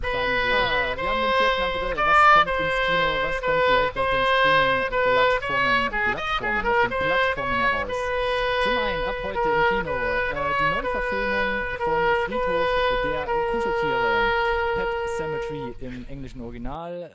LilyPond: \new Staff \with { instrumentName = "oboe" } { \time 4/4 \tempo 4 = 122 b'2 c''2 | d''4 c''2 b'4 | c''2 b'4 cis''4 | gis'8 dis''8 gis'8 ais'8 c''4 cis''4 |
b'2. ais'4 | b'4 cis''4 b'2 | ais'4 b'2 ais'4~ | ais'1 | }